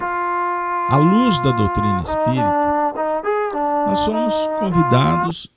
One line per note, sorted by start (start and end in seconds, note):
0.00 2.03 F4
2.06 2.35 D#4
2.35 2.94 D4
2.96 3.23 D#4
3.23 3.52 G#4
3.52 4.11 D4
4.11 4.70 D#4
4.70 5.29 F4